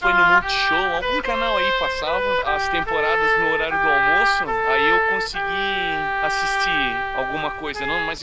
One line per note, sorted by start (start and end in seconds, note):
0.01 0.41 F4
0.41 1.01 G4
1.01 1.21 B4
1.24 2.05 C5
2.06 2.45 B4
2.45 2.86 G4
2.86 3.67 A4
3.69 4.46 G4
4.46 5.28 A4
5.33 7.74 G4
7.74 8.14 G#4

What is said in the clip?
foi no Multishow, algum canal aí passava as temporadas no horário do almoço, aí eu consegui assistir alguma coisa, não, mas